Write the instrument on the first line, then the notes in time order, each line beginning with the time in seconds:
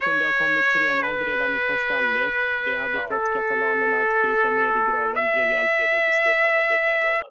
trumpet
0.00 C#5
1.02 B4
3.10 A4
5.14 E5